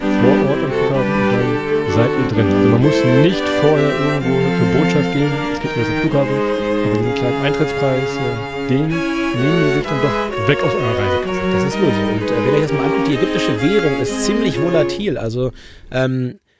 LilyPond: <<
  \new Staff \with { instrumentName = "violin" } { \time 4/4 \tempo 4 = 128 g'4. a'8 b'4 a'4~ | a'4 g'4 c''4 d''4 | e''4 f''2. | g''4 c''2 f''4~ |
f''2. gis''4 | fis''4 e''4 cis''4 dis''4 | cis''4 dis''4 b'4 ais'4 | dis''4 f''4 dis''4 cis''4 | }
  \new Staff \with { instrumentName = "violin" } { \time 4/4 d'4 e'8 fis'8 g'2 | fis'4 d'4 a'4 g'4~ | g'4 a'2 ais'4~ | ais'4 gis'2.~ |
gis'2. cis''4~ | cis''4 b'4 cis''4. b'8 | ais'2 gis'4 g'4 | gis'1 | }
  \new Staff \with { instrumentName = "viola" } { \time 4/4 b4 c'4 d'4. a8 | d'8 c'8 b4 e'4 d'4 | c'2. d'4 | dis'2. cis'4~ |
cis'2. e'4 | fis'4 gis'4 fis'2~ | fis'4 dis'2 cis'4 | dis'4 cis'4 c'4 f'4 | }
  \new Staff \with { instrumentName = "cello" } { \time 4/4 g4 c4 g4 d4~ | d4 g,4 a4 b4 | c'4 f2 ais4 | dis4 gis4 gis,4 cis4~ |
cis2. cis'4 | a4 gis4 ais4 b4 | fis4 g4 gis4 ais4 | c'4 cis'4 gis4 cis4 | }
>>